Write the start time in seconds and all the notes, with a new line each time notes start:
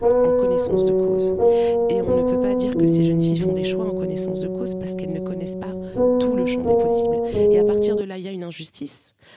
0.01 B3
0.69 F#3
1.38 A#3
2.06 B3
2.74 E3
3.39 F#3
5.95 B3
6.64 A#3
7.33 G#3